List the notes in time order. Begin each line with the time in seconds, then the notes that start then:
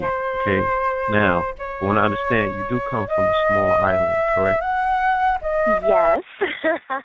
0.01 C5
1.58 C#5
3.08 D#5
3.84 E5
4.60 F#5
5.41 D#5
5.81 E5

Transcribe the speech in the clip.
Yeah. Okay. Now, what I understand, you do come from a small island, correct? Yes.